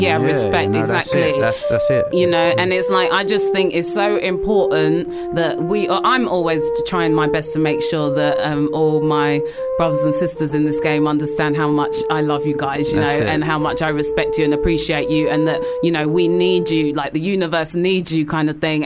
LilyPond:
\new Staff \with { instrumentName = "horn" } { \time 4/4 \tempo 4 = 113 g'2 c''4 d''4 | c''4 b'4 g'4 f'4 | g'4. f'2~ f'8 | ais'4 a'4 ais'4 c''4 |
ais'2 c''4. ais'16 a'16 | ais'4 a'2. | ais'4 fis'8 b'8 a'2 | b'2 a'2 | }